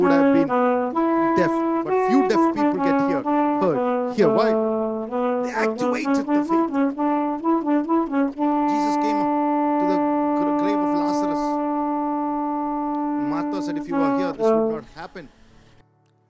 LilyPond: \new Staff \with { instrumentName = "saxophone" } { \time 4/4 \tempo 4 = 130 cis'4 b4 e'2 | fis'4 e'8 d'8 cis'4 d'4 | b4 a2 b4 | a8 b8 cis'8 d'8 e'8 cis'8 d'4 |
e'8 d'8 e'8 cis'8 d'2~ | d'1~ | d'1~ | d'2 cis'4 a4 | }